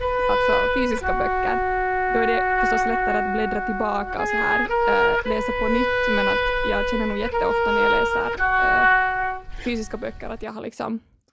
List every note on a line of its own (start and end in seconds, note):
0.00 1.01 B4
1.01 4.17 F#4
4.17 4.69 G#4
4.69 5.22 A#4
5.24 7.32 B4
7.32 8.37 A#4
8.38 9.43 F#4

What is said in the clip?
alltså fysiska böcker. Då är det förstås lättare att bläddra tillbaka och så här, äh, läsa på nytt, men att jag känner nog jätteofta när jag läser äh, fysiska böcker att jag har liksom